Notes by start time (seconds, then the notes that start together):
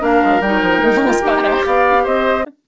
0.00 A#3 D4 A#4 F5
0.23 G#3
0.40 G3 D#4 G5
0.61 F3
0.81 D#3
1.04 F4
1.20 D#4 G4
1.45 C5
1.65 B3 D5 F5
2.03 C4 C5 D#5